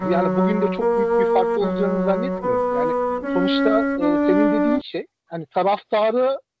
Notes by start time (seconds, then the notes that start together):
0.00 F#3
0.79 A#3
1.60 F#3
2.40 B3
3.21 C#4
3.99 D4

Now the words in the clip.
Bu yani bugün de çok büyük bir fark olacağını zannetmiyorum. Yani sonuçta e, senin dediğin şey hani taraftarı